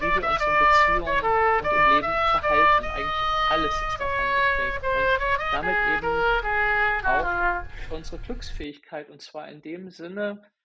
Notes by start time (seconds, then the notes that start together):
0.00 D5
0.22 E5
0.39 D5
1.05 C#5
1.22 A4
1.63 D5
2.01 E5
2.42 D5
2.82 D#5
3.99 C#5
4.82 C5
5.19 C#5
5.38 D#5
5.61 G#4
6.02 A#4
6.43 G#4
7.03 F#4
7.23 F4